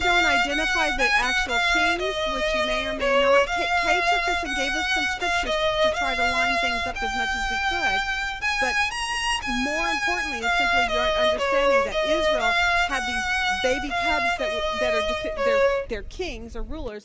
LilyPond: \new Staff \with { instrumentName = "violin" } { \time 4/4 \tempo 4 = 121 f''4 fis''4 gis''8 fis''8 f''4 | dis''2 cis''4 f''4~ | f''4 fis''4. f''8 dis''4 | f''2 g''2~ |
g''4 gis''4 ais''4 gis''4~ | gis''4 f''4 dis''4 cis''4 | dis''4 f''4 fis''2 | f''4 dis''2 cis''4 | }